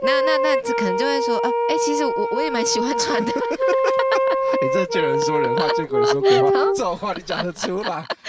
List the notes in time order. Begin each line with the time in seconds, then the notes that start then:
0.00 C5
0.63 A#4
3.58 C5
4.88 A#4
5.89 G#4
6.18 G4